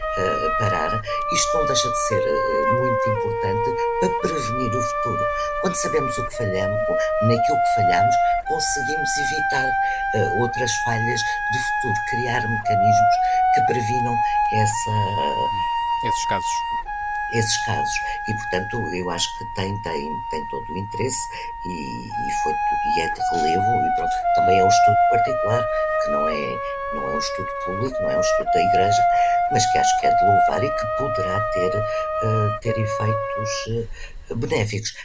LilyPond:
\new Staff \with { instrumentName = "flute" } { \time 4/4 \tempo 4 = 57 dis''4 d''4 c''4 ais'4 | d''2 dis''4 f''4 | g''2 gis''2 | f''8 fis''8 gis''4 ais''2 |
gis''2 ais''2~ | ais''4 gis''4 fis''4 f''4 | dis''4 cis''4. dis''8 f''4 | fis''8 f''8 dis''2 cis''4 | }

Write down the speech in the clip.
uh, parar, isto não deixa de ser uh, muito importante para prevenir o futuro. Quando sabemos o que falhamos, naquilo que falhamos, conseguimos evitar uh, outras falhas de futuro, criar mecanismos que previnam essa. Esses casos esses casos. E, portanto, eu acho que tem, tem, tem todo o interesse e, e, foi, e é de relevo, e pronto, também é um estudo particular, que não é, não é um estudo público, não é um estudo da Igreja, mas que acho que é de louvar e que poderá ter, uh, ter efeitos uh, benéficos.